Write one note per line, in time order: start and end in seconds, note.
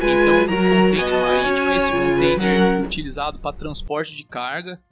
0.00 0.47 G#3
0.00 0.48 F4
0.00 0.48 B4
0.00 0.47 G#5
0.47 0.95 F#3
0.47 1.90 F#4
0.47 0.96 A#4
0.47 0.95 A#5
0.96 1.44 B3
0.96 1.43 D#5
0.96 1.08 G#5
1.10 1.19 A5
1.19 2.38 G#5
1.43 1.92 C#4
1.43 2.14 C#5
1.90 2.35 C#3
1.90 2.38 F4
2.17 2.40 B4
2.35 2.82 F#3
2.35 2.87 C#4
2.35 2.88 A#4
2.35 2.86 F#5